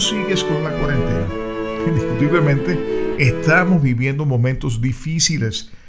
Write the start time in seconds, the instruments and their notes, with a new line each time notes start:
0.00 cello D3, viola F#4, violin B4 D5
0.30 violin A4
0.64 cello E3, viola B3, violin G#4
1.27 cello A2, viola A3, violin E4 C#5
1.93 cello E3, violin B4
2.23 viola G#3
2.55 cello A2, viola C4, violin A4
2.85 viola F#3, violin D#4
3.18 cello E3, viola G#3, violin E4 B4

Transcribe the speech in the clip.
sigues con la cuarentena? Indiscutiblemente, estamos viviendo momentos difíciles